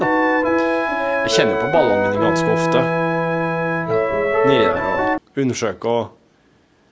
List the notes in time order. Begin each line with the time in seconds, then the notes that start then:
0.00 D#4 F#4 B4 A5
0.42 E4 G#5
0.88 C#4 C#5
1.29 A3 F#5
1.73 B3 D#4 B4
2.14 E3 E4 G#5
3.86 A3 C#5 E5
4.11 G#3
4.32 A3 A4
4.50 B3
4.74 C#4 E4 A5
4.97 D#4 F#4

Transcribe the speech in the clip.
da. Jeg kjenner jo på ballene mine ganske ofte. Ja. Nedi der og undersøker og